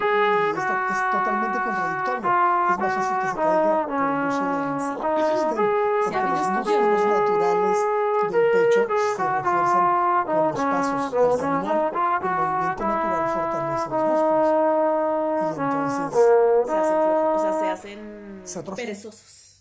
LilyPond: \new Staff \with { instrumentName = "trombone" } { \time 4/4 \tempo 4 = 108 gis'4 fis'2. | f'4 fis'4 dis'4 cis'4~ | cis'4 dis'4 gis'4 fis'4 | gis'2. ais'4 |
gis'8 fis'8 f'4. dis'8 cis'4 | b8 cis'8 dis'8 f'8 fis'4 e'4~ | e'4 dis'2. | cis'4 ais4 dis'2 | }